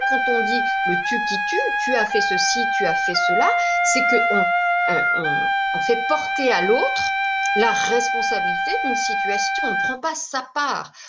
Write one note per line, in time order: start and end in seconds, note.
0.00 1.02 G5
1.02 2.08 G#5
2.09 3.13 G5
3.13 5.22 F5
5.22 9.96 G5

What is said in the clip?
Quand on dit le tu qui tue, tu as fait ceci, tu as fait cela, c'est que on, euh, on fait porter à l'autre la responsabilité d'une situation. On ne prend pas sa part.